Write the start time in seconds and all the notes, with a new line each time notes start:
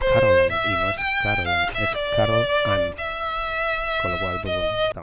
0.01 C5
0.49 E5
0.97 G5
1.45 F5
1.74 E5
1.94 D5
2.97 E5
4.45 D#5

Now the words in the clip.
Caroline, y no es Caroline, es Carol Ann. Con lo cual, pues bueno, está